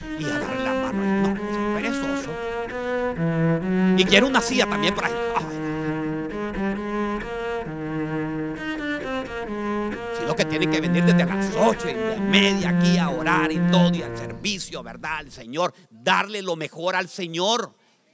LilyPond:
\new Staff \with { instrumentName = "cello" } { \time 4/4 \tempo 4 = 133 dis'8 d'8 c'4 g4 gis4 | cis'4 ais4 b4 e4 | fis4 b8 ais8 gis4 ais4 | dis2 gis8 g8 gis4 |
ais4 dis2 dis'8 d'8 | c'8 ais8 gis4 ais4 dis4 | f4 g8 a8 ais8 a8 g4 | f4 dis4 f4 ais,4 | }